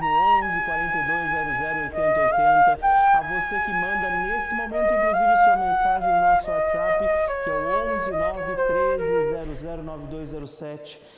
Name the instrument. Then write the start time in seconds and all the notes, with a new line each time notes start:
flute
0.00 A#5
0.41 G#5
1.92 D#5
2.31 F5
2.81 G5
3.20 G#5
4.71 D#5
5.13 F5
5.55 F#5
5.99 F5
6.43 D#5
7.27 C#5
8.11 D#5
8.35 C#5
8.57 C5
8.97 A#4